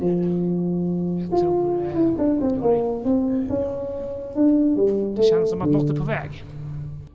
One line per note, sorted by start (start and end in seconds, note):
0.00 1.29 F3
1.31 1.94 F4
1.94 2.15 E4
2.18 2.39 D4
2.41 2.61 C4
2.61 3.04 A#3
3.04 3.47 C4
3.49 4.35 C#4
4.35 4.76 D4
4.76 5.16 G3
5.16 5.60 A3
5.62 6.05 D3